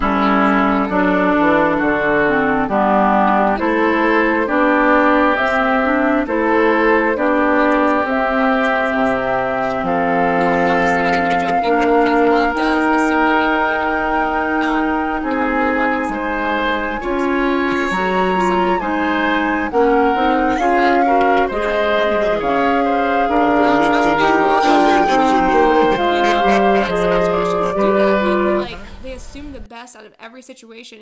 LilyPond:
<<
  \new Staff \with { instrumentName = "flute" } { \time 4/4 \tempo 4 = 67 a'2. g'4 | c''4 d''4 e''4 c''4 | d''4 e''2 f''4~ | f''2 g''2~ |
g''4 gis''2. | ais''4 gis''4 fis''4 f''4 | dis''4 f''2 g''4~ | g''4 f''4 dis''8 d''4. | }
  \new Staff \with { instrumentName = "oboe" } { \time 4/4 e'4 d'4 fis'4 d'4 | a'4 g'2 a'4 | g'2. a'4~ | a'4 ais'2.~ |
ais'4 gis'4 c''4 cis''4~ | cis''4 c''4 ais'4 gis'8 ais'8 | c''4 cis''8 c''8 ais'2 | c''2. b'4 | }
  \new Staff \with { instrumentName = "clarinet" } { \time 4/4 cis'4 d'4. c'8 b4 | e'4 d'4 c'8 d'8 e'4 | d'4 c'2.~ | c'4 d'4 dis'2~ |
dis'2. f'4 | fis'8 f'8 dis'4 cis'8 dis'8 f'8 fis'8 | gis'2. g'8 f'8 | dis'4 f'8 g'8 gis'4 g'8 f'8 | }
  \new Staff \with { instrumentName = "bassoon" } { \time 4/4 g4 fis8 e8 d4 g4 | a4 b4 c'4 a4 | b4 c'4 c4 f4~ | f4 ais4 dis'2~ |
dis'4 c'4 gis4 cis'4 | fis4 gis4 ais8 c'8 cis'4 | gis4 cis'4 d'4 dis'8 d'8 | c'8 ais8 gis8 g8 f4 g4 | }
>>